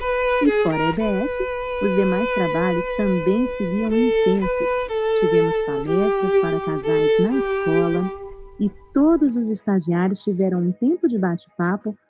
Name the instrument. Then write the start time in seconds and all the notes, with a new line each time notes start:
violin
0.00 B4
0.45 G#4
0.71 A#4
0.99 B4
3.89 A4
4.41 B4
4.88 A4
5.85 G4
6.82 A4
7.31 G4